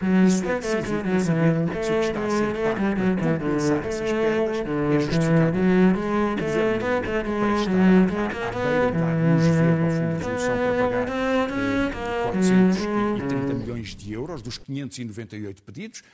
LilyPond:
\new Staff \with { instrumentName = "cello" } { \time 4/4 \tempo 4 = 141 fis4 b8 a8 gis8 fis8 e4 | a4 gis4 a8 g8 fis8 e8 | d4 a2 d4 | e4 fis4 gis4 a4 |
b8 a8 gis4 fis4 gis8 ais8 | b4 e2. | b2 c'4 cis'4 | ais4 fis4 gis4 cis4 | }